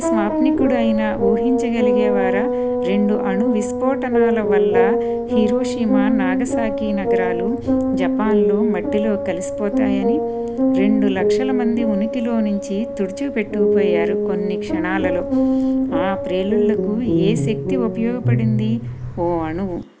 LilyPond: \new Staff \with { instrumentName = "tuba" } { \time 4/4 \tempo 4 = 102 e'8 dis'8 cis'4 ais4 b4~ | b2. ais8 gis8 | ais4 b4 c'4 cis'4 | ais4 c'4 gis4 cis'4~ |
cis'8 c'8 ais4 c'4 gis4 | cis'2. gis4~ | gis4 dis'8 cis'8 c'4 cis'4 | gis8 fis8 e8 cis8 fis4 b,4 | }